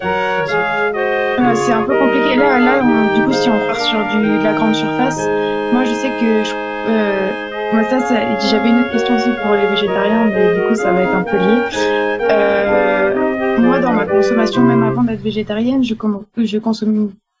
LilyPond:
<<
  \new Staff \with { instrumentName = "trumpet" } { \time 4/4 \tempo 4 = 128 fis''4 f''4 dis''4 cis''4 | dis''4 f''4 g''4 f''4~ | f''4 g''2 gis''4~ | gis''1 |
dis''4 f''2 fis''4 | f''4 dis''2 f''4 | g''4 gis''4 g''4 f''4 | dis''4 d''8 dis''16 f''16 d''4 c''4 | }
  \new Staff \with { instrumentName = "clarinet" } { \time 4/4 cis''2 c''4 gis'4 | ais'4 gis'4 g'4 c''4 | ais'2. c''4~ | c''1~ |
c''4 cis''2.~ | cis''2 c''8 ais'8 gis'4 | ais'4 c''4 ais'4 gis'8 g'8~ | g'8 c''4 b'16 a'16 b'4 g'4 | }
  \new Staff \with { instrumentName = "saxophone" } { \time 4/4 ais'4 gis'4 fis'4 f'4 | dis'4. d'8 dis'2 | d'4 dis'2.~ | dis'1 |
gis'2. fis'4 | gis'4 ais'4 gis'8 fis'8 f'8 dis'8 | cis'4 dis'4 cis'4 d'4 | dis'8 g'8 gis'8 d'8 g'8 f'8 e'4 | }
  \new Staff \with { instrumentName = "tuba" } { \time 4/4 fis4 gis2 cis4 | g4 gis8 ais8 dis4 gis4 | ais4 dis2 gis4~ | gis1~ |
gis4 cis'4 c'4 ais4 | gis4 fis4 gis4 cis'8 c'8 | ais4 gis4 ais4 b4 | c'4 f4 g4 c4 | }
>>